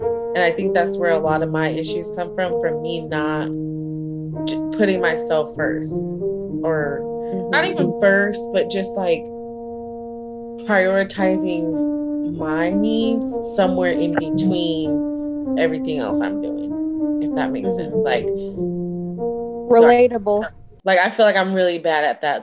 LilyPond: \new Staff \with { instrumentName = "tuba" } { \time 4/4 \tempo 4 = 97 ais4 g4 dis4 gis4 | ais4 dis2 dis'4 | ais4 dis8 f8 g8 dis8 ais4~ | ais1~ |
ais2 dis'4 d'4 | dis'8 d'8 c'8 ais8 c'8 d'8 dis'4 | d'4 c'4 d'4 dis'8 d'8 | c'8 ais8 a8 g8 f4 ais4 | }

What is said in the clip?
And I think that's where a lot of my issues come from, from me not putting myself first or mm-hmm. not even first, but just like prioritizing my needs somewhere in between everything else I'm doing, if that makes mm-hmm. sense. Like relatable. like I feel like I'm really bad at that.